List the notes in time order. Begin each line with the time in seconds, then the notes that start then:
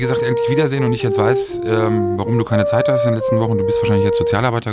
0.00 A#4
0.75 A4
0.98 G4
1.49 F4
2.22 A#4
2.49 D5
3.19 C5
3.43 A#4